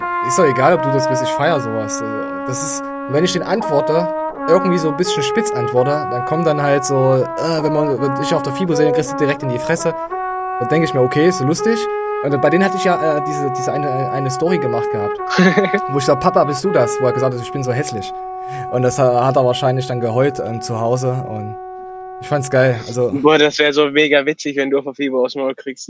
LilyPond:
\new Staff \with { instrumentName = "trombone" } { \time 4/4 \tempo 4 = 83 f'4 dis'4 cis'2~ | cis'4 dis'4 cis'4 gis'4 | fis'2 e'8 dis'8 cis'4 | b8 cis'8 dis'8 e'8 fis'2 |
gis'4 fis'2. | gis'4 fis'2 gis'4 | fis'1~ | fis'1 | }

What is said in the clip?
Ist doch egal, ob du das bist, ich feier sowas. Also, Das ist, wenn ich den antworte, irgendwie so ein bisschen spitz antworte, dann kommt dann halt so, äh, wenn man dich auf der FIBO sehen, dann kriegst du direkt in die Fresse. Da denke ich mir, okay, ist so lustig. Und bei denen hatte ich ja äh, diese, diese eine, eine Story gemacht gehabt. wo ich sag, Papa, bist du das? Wo er gesagt hat, ich bin so hässlich. Und das hat, hat er wahrscheinlich dann geheult ähm, zu Hause und ich fand's geil. Also, Boah, das wäre so mega witzig, wenn du auf Fieber aus dem Maul kriegst.